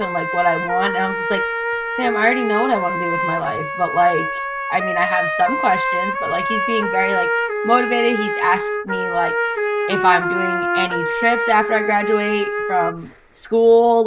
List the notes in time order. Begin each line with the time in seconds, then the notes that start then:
0.00 C5
0.68 A#4
2.04 G#4
2.72 C5
3.44 C#5
4.78 D#5
5.45 C5
6.14 C#5
6.82 A#4
7.49 G#4
8.88 A#4
9.56 G#4
9.90 F#4
10.21 F4
10.91 A#4
11.60 G#4